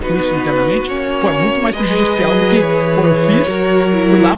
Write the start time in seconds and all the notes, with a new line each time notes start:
0.00 B3 D#4 F#4 B4
0.87 A#3 C#4 C#5
1.72 G#3 G#4 B4 D#5
2.19 F#3
2.60 E3 C#5
3.46 F#3 F#4 A#4
3.92 E4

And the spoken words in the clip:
com isso internamente, pô, é muito mais prejudicial do que, pô, eu fiz, fui lá,